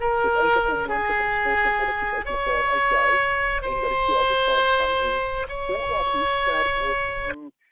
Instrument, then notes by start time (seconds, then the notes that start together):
oboe
0.00 A#4
0.88 G#4
2.25 C#5
3.62 C5
5.48 C#5